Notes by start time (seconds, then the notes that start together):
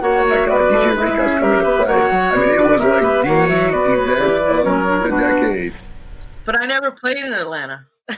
0.00 A#3 F#4 C#5 F#5
0.29 E5
0.46 B3 B4 D5
0.72 A3
0.95 G#3 E4 E5
1.17 C#4 G#4
1.39 G4 A#4
1.62 B3 B4
1.85 A#3 F#4 C#5 F#5
2.10 F#3
2.33 B3 D5
2.56 D4 B4
2.79 C#4 G4 A#4 E5
3.02 B3 B4
3.23 A#3 F#4 C#5 F#5
3.48 F#3 E5
3.71 B3 B4 D5
3.93 C#5
4.17 E3 G4 D5
4.42 E4
4.61 F#3 C#4 A#4 C#5
4.88 D4
5.00 E4
5.07 B2 D4 F#4 B4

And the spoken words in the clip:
oh my God, DJ is coming to play. I mean, it was like the event of the decade. But I never played in Atlanta.